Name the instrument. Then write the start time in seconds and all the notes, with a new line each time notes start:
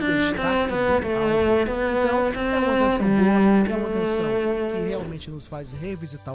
cello
0.00 D4
0.37 C4
0.69 B3
1.02 A3
1.67 B3
2.34 C4
2.99 G3
3.67 A3